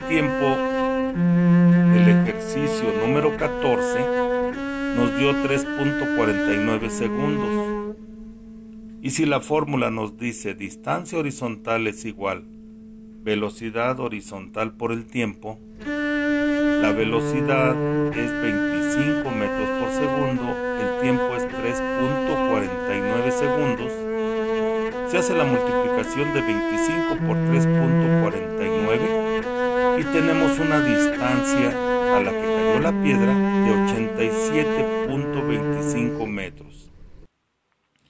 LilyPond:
\new Staff \with { instrumentName = "cello" } { \time 4/4 \tempo 4 = 53 c'4 f4 a4 b4 | cis'4 d'4 gis4 a4~ | a1~ | a2 d'4 d4 |
d'4 c'4 b4 c'4 | b4 a4 b4 e'4 | e4 a4 b8 cis'8 d'8 cis'8 | b8 a8 g4 a4 d4 | }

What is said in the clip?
tiempo del ejercicio número 14 nos dio 3.49 segundos. Y si la fórmula nos dice distancia horizontal es igual velocidad horizontal por el tiempo, la velocidad es 25 metros por segundo, el tiempo es 3.49 segundos, se hace la multiplicación de 25 por 3.49 y tenemos una distancia a la que cayó la piedra de 87.25 metros.